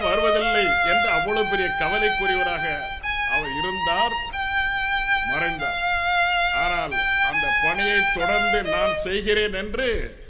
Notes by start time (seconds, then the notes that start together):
0.00 D#5
0.41 F5
1.27 G5
3.03 G#5
3.44 A#5
4.32 G5
5.58 F5
6.91 G5
7.32 G#5
7.74 G5
8.19 F5
8.64 D#5